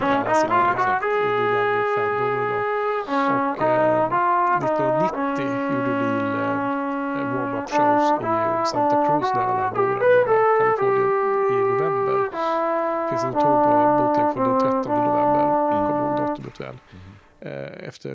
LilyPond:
\new Staff \with { instrumentName = "trombone" } { \time 4/4 \tempo 4 = 117 cis'8 dis'8 f'8 fis'8 gis'2~ | gis'2 cis'4 dis'4 | f'4 dis'4 cis'2~ | cis'2. d'4 |
e'4 d'4 fis'4 g'8 b'8 | a'4 g'2. | e'2 d'2 | c'4 d'2. | }